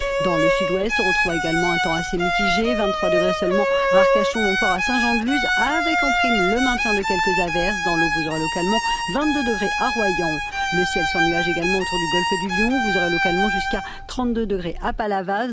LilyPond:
\new Staff \with { instrumentName = "violin" } { \time 4/4 \tempo 4 = 137 cis''2 gis''4 fis''4~ | fis''4 f''4 dis''2 | cis''2 fis''4 gis''4 | fis''4 f''2 fis''8 gis''8 |
a''4 gis''2 ais''4~ | ais''4 gis''2. | g''2~ g''8 gis''8 ais''4~ | ais''8 gis''8 g''2. | }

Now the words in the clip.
Dans le sud-ouest, on retrouve également un temps assez mitigé. 23 degrés seulement à Arcachon ou encore à Saint-Jean-de-Luz avec en prime le maintien de quelques averses. Dans l'eau, vous aurez localement 22 degrés à Royan. Le ciel sans nuages également autour du golfe du Lion. Vous aurez localement jusqu'à 32 degrés à Palavas.